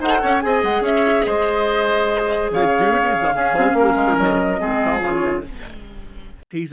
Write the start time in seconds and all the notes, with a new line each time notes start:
0.00 D#4 A4 C5 F#5
0.21 C#4 C#5
0.40 C4 G#4 D#5 G#5
0.63 G#3 F#5
0.80 C#4 C#5 E5
1.25 G#3 C5 D#5
2.51 C#3 C#5 F5
3.33 C#4 G#4
3.56 C4
3.73 A#3 A#4
3.95 G#3
4.18 F#3 D#5
4.58 G#3 C4 G#4
5.00 C#3 F4 C#5